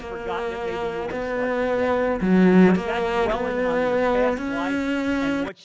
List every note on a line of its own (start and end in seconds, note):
0.00 1.09 A#3
1.11 2.20 B3
2.21 2.75 F#3
2.75 3.30 A#3
3.32 4.37 B3
4.37 5.46 C#4